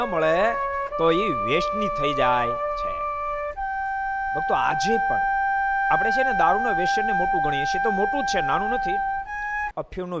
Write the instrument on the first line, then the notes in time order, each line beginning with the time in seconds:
flute
0.00 C#5
0.89 D5
3.55 G5
9.25 G#5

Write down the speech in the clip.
મળે, તો એ વેશની થઈ જાય છે. ભક્તો, આજે પણ આપણે છે ને દારૂના વ્યસનને મોટું ગણીએ છીએ. તો મોટું જ છે, નાનું નથી. અફીણનું